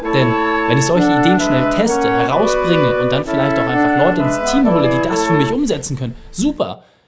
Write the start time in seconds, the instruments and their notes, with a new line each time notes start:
0.00 bassoon A3, clarinet E4, oboe C#5, flute A5
0.92 clarinet D4, bassoon D4, oboe A4, flute F#5
1.38 bassoon G#3, oboe B4, flute E5
1.83 bassoon A#3, clarinet C#4, oboe C#5, flute F#5
2.30 bassoon B3, clarinet F#4, oboe B4, flute D5
3.23 bassoon C#4, clarinet E4, oboe A4, flute E5
3.67 bassoon D4, clarinet D4, flute F#5
4.16 bassoon G#3, oboe B4, flute E5
4.40 clarinet B3
4.62 bassoon E3, clarinet E4, oboe A4, flute D5
4.82 oboe G#4
5.09 bassoon A3, oboe A4, flute C#5